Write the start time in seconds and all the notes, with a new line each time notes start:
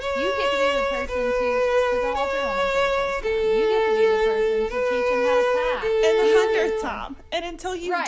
0.00 C#5
1.08 B4
2.15 C#5
3.22 A4
4.70 B4
5.81 A4